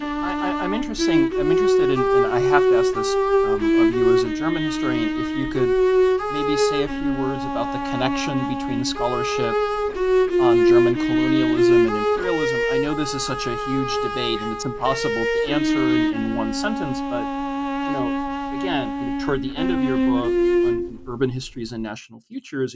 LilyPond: \new Staff \with { instrumentName = "viola" } { \time 4/4 \tempo 4 = 92 d'4. e'8 fis'4 g'8 fis'8~ | fis'8 g'4 e'8 fis'8 dis'4.~ | dis'8 fis'4 gis'4 cis'4.~ | cis'4.~ cis'16 gis'4. fis'8 f'16~ |
f'8. dis'4 f'8 gis'8 ais'4 gis'16~ | gis'2~ gis'8. ais'4 dis'16~ | dis'8. cis'2.~ cis'16~ | cis'2 c'4 f'4 | }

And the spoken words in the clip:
I, am interesting. I'm interested in, and I have to ask this um, of you as a German historian, if you could maybe say a few words about the connection between scholarship on German colonialism and imperialism. I know this is such a huge debate, and it's impossible to answer in, in one sentence, but you know, again, you know, toward the end of your book on urban histories and national futures,